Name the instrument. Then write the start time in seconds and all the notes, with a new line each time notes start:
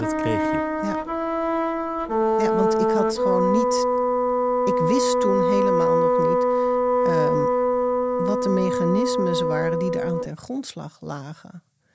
bassoon
0.00 D#4
1.06 E4
2.08 A3
3.14 B3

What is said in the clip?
dat kreeg je. Ja. Ja, want ik had gewoon niet. Ik wist toen helemaal nog niet. ehm, wat de mechanismes waren die eraan ten grondslag lagen.